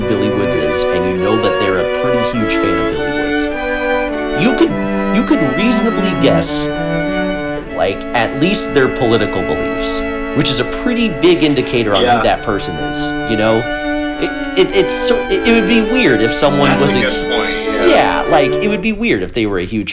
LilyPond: <<
  \new Staff \with { instrumentName = "violin" } { \time 4/4 \tempo 4 = 102 d''2 cis''4 d''4 | e''4 fis''4 g''4 fis''4 | e''2. fis''4~ | fis''4 e''2.~ |
e''1~ | e''4 fis''2.~ | fis''4 g''2 fis''4 | e''8 fis''16 g''16 fis''4 e''8 d''4. | }
  \new Staff \with { instrumentName = "violin" } { \time 4/4 b'2 cis''4 b'4 | a'2 b'4 fis'4 | b'4 a'2.~ | a'1~ |
a'1~ | a'1~ | a'4 b'4 a'2 | b'4 a'2. | }
  \new Staff \with { instrumentName = "viola" } { \time 4/4 fis'1 | e'4 d'2.~ | d'4 cis'8 b8 cis'4 d'4~ | d'4 cis'2.~ |
cis'1~ | cis'4 d'2.~ | d'2 e'4 d'4~ | d'2 cis'4 fis'4 | }
  \new Staff \with { instrumentName = "cello" } { \time 4/4 b,4 b4 ais4 b4 | cis'4 d'4 b4 a4 | g4 a8 g8 fis8 e8 d8 e8 | fis8 d8 a2.~ |
a1~ | a4 d2 d'4 | cis'4 b4 cis'4 d'4 | g4 a2 d4 | }
>>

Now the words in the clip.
Billy Woods is, and you know that they're a pretty huge fan of Billy Woods. You could you could reasonably guess, like at least their political beliefs, which is a pretty big indicator on Yeah. who that person is. You know, it, it it's so it, it would be weird if someone That's was a a, good point. Yeah. yeah, like it would be weird if they were a huge